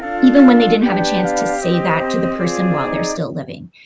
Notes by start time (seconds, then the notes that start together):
0.00 D4 F4 A4 F5
0.81 B3 D4 G4 G5
1.23 F5
1.59 C4 D#5
2.38 F4 G#4 D5
2.80 D#4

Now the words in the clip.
even when they didn't have a chance to say that to the person while they're still living.